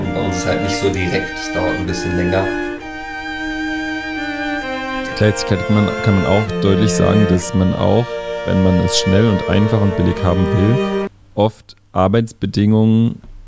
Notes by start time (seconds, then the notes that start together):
0.00 A#3 D4 A#4 F5
0.92 D#4 G5
1.85 D4 F4 G#5
2.79 D#4 G5
4.16 D4
4.61 C4 C5
5.11 A#3
5.54 A3 F4 F5
6.46 F3 A4 D#5
7.37 A#3 A#4 D5
9.27 A3
10.15 G3 G4 D#5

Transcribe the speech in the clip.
Und bei uns ist halt nicht so direkt, es dauert ein bisschen länger. Gleichzeitig kann man, kann man auch deutlich sagen, dass man auch, wenn man es schnell und einfach und billig haben will, oft Arbeitsbedingungen